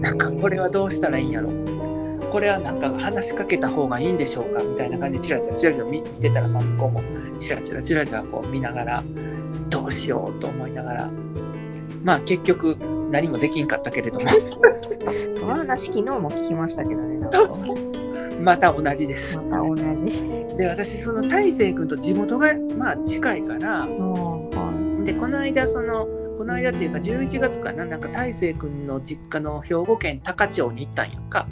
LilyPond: \new Staff \with { instrumentName = "tuba" } { \time 4/4 \tempo 4 = 68 cis4 dis4 dis'8 cis'8 c'8 ais8 | c'8 ais8 gis8 f8 ais4 ais,4 | dis1~ | dis2~ dis8 dis'4 cis'8 |
b8 ais8 gis8 fis8 fis'8 e'8 dis'8 cis'8 | b4 cis'4 dis'4 ais4 | c'4 d'4 dis'4 ais4 | dis'4 a4 f4 ais4 | }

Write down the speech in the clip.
なんかこれはどうしたらいいんやろこれはなんか話しかけた方がいいんでしょうかみたいな感じでチラチラチラチラ見見てたら、まあ、向こうもチラチラチラチラこう見ながらどうしようと思いながら。まあ結局何もできんかったけれども。その話昨日も聞きましたけどねなんか。また同じです。また同じ。で私その大勢君と地元がまあ近いからうんはい。でこの間そのこの間っていうか11月かななんか大勢君の実家の兵庫県高千穂に行ったんやんか。